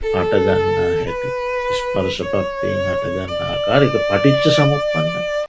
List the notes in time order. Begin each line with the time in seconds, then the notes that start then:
0.02 A4
1.06 B4
2.22 C#5
3.28 D5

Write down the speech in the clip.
හටගන්නා හැටි ස්පර්ශ ප්‍රත්තියෙන් හටගන්න ආකාරක පටිච්ච සමුපන්න